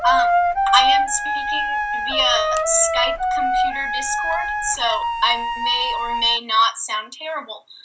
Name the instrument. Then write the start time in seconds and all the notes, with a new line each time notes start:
flute
0.00 F5
0.54 G5
1.05 G#5
2.11 D#5
2.63 E5
3.17 F#5
3.69 G#5
4.78 A#5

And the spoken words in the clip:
Um, I am speaking via Skype computer Discord, so I may or may not sound terrible.